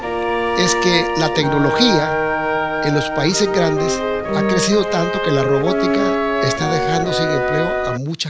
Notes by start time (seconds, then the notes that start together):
0.00 A#3 F4 D5 A#5
1.41 D#3 D#4 A#4 G5
3.29 D#4 G4 D#5
3.76 C4 C5
3.99 G#4
4.24 G3 A#4 C#5
4.70 G#3 G#4 C5
5.62 C#4 C#5 E5
6.57 A#3 F#4 F#5
7.03 B3 B4 D#5